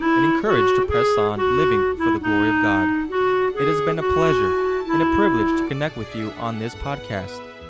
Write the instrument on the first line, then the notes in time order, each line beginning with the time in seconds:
clarinet
0.00 E4
0.45 F#4
0.87 G#4
1.35 F#4
1.96 E4
2.20 D#4
3.08 F#4
3.53 G#4
3.97 F#4
4.84 E4